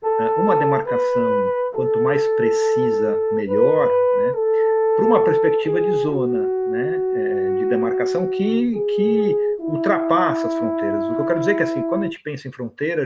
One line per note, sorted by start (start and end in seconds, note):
0.02 0.85 A4
0.85 1.72 B4
1.74 3.47 A4
3.47 4.34 B4
4.34 5.64 A4
5.64 6.08 G#4
6.08 8.69 F#4
8.72 9.58 G#4
9.58 12.16 E4